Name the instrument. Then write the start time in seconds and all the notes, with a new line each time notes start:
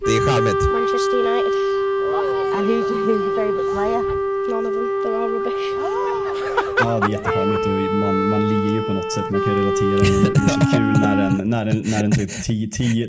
clarinet
0.01 G4
7.24 A4
9.31 G4
10.34 C#4